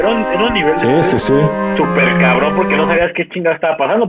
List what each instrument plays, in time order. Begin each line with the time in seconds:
0.00 cello C4, trombone D#4, flute G4 C5
0.60 cello A#3, trombone D4, flute G4
1.20 cello G#3, trombone D#4, flute C5
1.50 cello G3
1.79 cello F3, trombone G#4, flute D5
2.37 cello G3, flute B4
2.44 trombone G4
2.68 trombone F4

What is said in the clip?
Era un, era un nivel de Sí, sí, sí. súper cabrón porque no sabías qué chingada estaba pasando.